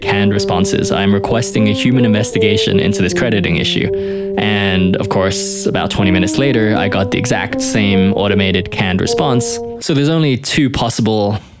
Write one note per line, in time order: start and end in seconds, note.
0.01 1.54 G3
1.54 1.92 C4
1.93 2.31 B3
2.31 2.68 A3
2.68 3.07 G3
3.09 3.83 F3
3.83 5.94 G3
5.99 6.72 D#4
6.72 7.49 B3
7.50 7.88 C4
7.90 8.26 A#3
8.26 9.03 G#3
9.05 9.82 A#3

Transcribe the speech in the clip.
canned responses? I'm requesting a human investigation into this crediting issue. And of course, about 20 minutes later, I got the exact same automated canned response. So there's only two possible